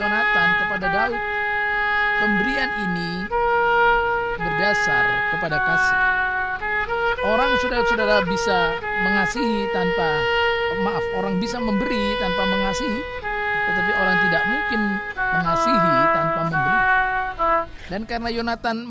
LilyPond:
\new Staff \with { instrumentName = "oboe" } { \time 4/4 \tempo 4 = 109 gis'4. g'8 gis'2~ | gis'2 ais'2 | gis'2 fis'2 | gis'8 ais'8 b'4 ais'8 b'8 ais'4 |
gis'4 ais'2.~ | ais'4 b'2. | gis'2.~ gis'8 fis'8 | e'2 fis'4. e'8 | }